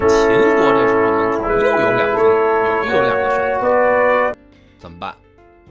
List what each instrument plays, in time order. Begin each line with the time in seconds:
0.00 tuba A3, trombone C#4, horn E4, trumpet A4
1.42 tuba G#3, trombone E4, trumpet B4
2.12 tuba A3, horn A4, trumpet C#5
2.88 tuba A#3, trombone F#4, horn C#5
3.61 tuba B3, horn B4, trumpet D5